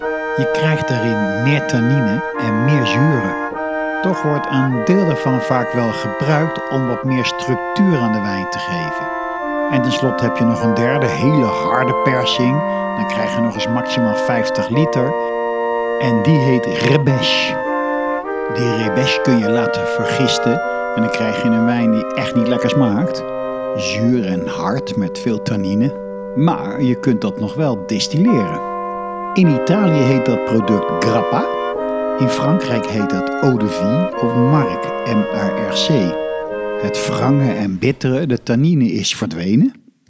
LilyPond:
<<
  \new Staff \with { instrumentName = "clarinet" } { \time 4/4 \tempo 4 = 51 g''2 gis''4 g''8 gis''8 | ais''2 a''2~ | a''4 g''8 c'''4 ais''4 a''8~ | a''8 ais''2 a''4 g''8~ |
g''8 f''2 dis''8 d''8 dis''8~ | dis''8 d''2.~ d''8~ | d''4 c''4 d''4 dis''4 | f''8 dis''8 cis''2 c''4 | }
  \new Staff \with { instrumentName = "horn" } { \time 4/4 ais'1 | dis''4 c''2. | d''4. c''4 d''4 c''8~ | c''8 d''2 c''4 ais'8 |
c''8 d''2 c''8 b'8 c''8~ | c''8 b'2.~ b'8~ | b'4 g'4 gis'2~ | gis'4 ais'2 gis'4 | }
  \new Staff \with { instrumentName = "trombone" } { \time 4/4 dis'2 f'4 dis'8 f'8 | g'2 f'2~ | f'2.~ f'8 dis'8~ | dis'8 f'2 dis'8 f'8 g'8 |
a'8 ais'8 gis'8 g'2~ g'8~ | g'1 | f'4 dis'4 f'4 dis'4 | cis'8 dis'8 f'4 dis'2 | }
  \new Staff \with { instrumentName = "bassoon" } { \time 4/4 dis4 dis'4 d'4 dis'4 | dis4 e'4 f'4. e'8 | d'8 c'8 ais8 a4 g4 c'8~ | c'8 ais2 c'8 d'8 dis'8~ |
dis'8 ais4 b4 c'4 c8~ | c8 g2.~ g8~ | g4 c'4 b4 c'4 | cis'8 c'8 ais8 gis8 g8 dis8 gis4 | }
>>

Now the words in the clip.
Je krijgt daarin meer tannine en meer zuren. Toch wordt een deel daarvan vaak wel gebruikt om wat meer structuur aan de wijn te geven. En tenslotte heb je nog een derde hele harde persing. Dan krijg je nog eens maximaal 50 liter. En die heet Rebeche. Die rebèche kun je laten vergisten en dan krijg je een wijn die echt niet lekker smaakt. Zuur en hard met veel tannine. Maar je kunt dat nog wel distilleren. In Italië heet dat product grappa. In Frankrijk heet dat eau de vie of marc, M-A-R-C. Het wrange en bittere, de tannine is verdwenen.